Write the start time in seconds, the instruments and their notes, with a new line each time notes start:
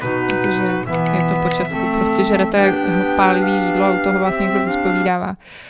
0.00 double bass B2, clarinet D#4, saxophone F#4, trumpet B4
0.86 double bass E3, clarinet B3, saxophone B4, trumpet E5
1.68 double bass A3, clarinet C4, saxophone A4
2.54 double bass B3, clarinet D4, saxophone G4, trumpet G5
3.41 trumpet F5
4.23 double bass C4, clarinet C4, trumpet E5
4.65 clarinet D4, trumpet F5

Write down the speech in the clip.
protože je to po Česku. Prostě žerete pálivý jídlo a u toho vás někdo vyspovídává.